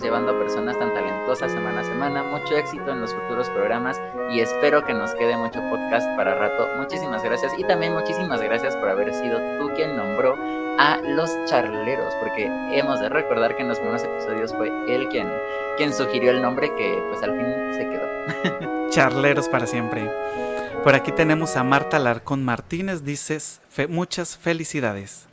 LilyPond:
<<
  \new Staff \with { instrumentName = "trumpet" } { \time 4/4 \tempo 4 = 87 gis'4 c''4 d''4 f''4 | cis''2 dis''4 ais'8 ais''8 | gis''4 f''4 ais''4 gis''4 | fis''4 gis''4 e''4 fis''4 |
gis''4 a''4 gis''4 e''4~ | e''4 fis''4 e''4 dis''4 | cis''4 dis''4 e''4 fis''4 | gis''2 fis''8 e''8 dis''4 | }
  \new Staff \with { instrumentName = "horn" } { \time 4/4 dis'4 gis'4 b'2 | ais'2 b'4 cis''4 | dis''4 cis''2 c''4 | cis''4 dis''4 cis''4 b'4~ |
b'4 cis''4 dis''4 cis''4~ | cis''4. c''8 cis''4 c''4 | gis'4 dis''4. cis''8 b'4~ | b'4 e''8 dis''8 cis''8 b'8 ais'4 | }
  \new Staff \with { instrumentName = "trombone" } { \time 4/4 c'4 dis'4 gis'4 fis'8 f'8 | fis'2.~ fis'8 f'8 | dis'4 gis'4 fis'8 f'8 dis'4 | cis'4 gis'2 fis'4 |
e'2 dis'4 gis'4~ | gis'4 fis'4 gis'4. fis'8 | e'4 gis'2 fis'4 | e'8 fis'8 gis'4 cis'4 fis'4 | }
  \new Staff \with { instrumentName = "tuba" } { \time 4/4 gis2 f4 cis4 | fis2 b4 ais4 | c'4 cis'4 fis4 gis4 | ais4 b4 cis'4 dis'4 |
e'4 cis'4 c'4 cis'4 | ais4 dis'4 cis'4 gis4 | ais4 c'4 cis'4 dis'4 | e'8 dis'8 cis'8 b8 ais8 gis8 fis4 | }
>>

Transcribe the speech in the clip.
llevando a personas tan talentosas semana a semana. Mucho éxito en los futuros programas y espero que nos quede mucho podcast para rato. Muchísimas gracias y también muchísimas gracias por haber sido tú quien nombró a los charleros, porque hemos de recordar que en los primeros episodios fue él quien, quien sugirió el nombre que pues al fin se quedó. charleros para siempre. Por aquí tenemos a Marta Larcón Martínez, dices muchas felicidades.